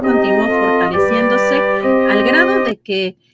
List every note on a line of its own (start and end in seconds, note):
0.00 0.90 C4
0.00 0.47 D#4
0.00 0.44 G4
0.00 0.92 D#5
0.44 0.93 F4
0.44 0.89 A4
0.92 1.83 G3
0.92 2.71 G4
0.92 1.80 B4
0.92 1.81 D5
1.80 2.71 C4
1.80 2.70 C5
1.80 2.71 D#5